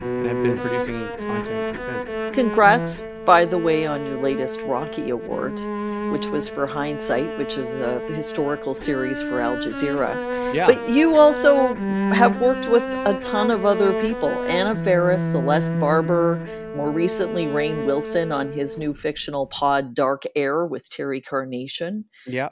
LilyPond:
\new Staff \with { instrumentName = "cello" } { \time 4/4 \tempo 4 = 102 b,4 b8 ais8 gis8 a8 b8 a8 | gis8 e8 a2.~ | a4 gis2 a4~ | a2. d'4~ |
d'8 cis'8 b4 ais4 b4 | g4 c'4. b8 a4 | b4 e2. | a1 | }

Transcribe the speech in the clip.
and have been producing content since. Congrats, by the way, on your latest Rockie Award, which was for Hindsight, which is a historical series for Al Jazeera. Yeah. But you also have worked with a ton of other people Anna Faris, Celeste Barber, More recently, Rainn Wilson on his new fictional pod Dark Air with Terry Carnation, Yeah.